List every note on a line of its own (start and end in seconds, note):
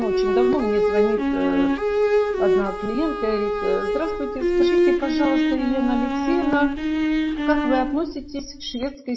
0.00 0.59 F#4
0.59 1.17 G#4
1.18 1.76 C#4
1.77 2.33 G#4
2.33 2.63 F#4
2.65 4.40 G#4
4.40 4.99 F4
5.01 5.57 D#4
5.57 6.75 C#4
6.77 7.36 D#4
7.36 7.95 D4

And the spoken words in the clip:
очень давно мне звонит э, одна клиентка, говорит, здравствуйте, скажите, пожалуйста, Елена Алексеевна, как вы относитесь к шведской